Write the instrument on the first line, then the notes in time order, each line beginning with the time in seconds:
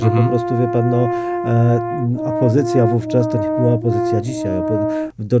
horn
0.00 F4
2.14 D#4
2.55 F4
2.99 D#4
3.81 F4
4.26 D#4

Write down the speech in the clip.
że Mhm. po prostu, wie pan, no, e, opozycja wówczas to nie była opozycja dzisiaj. Opo- do,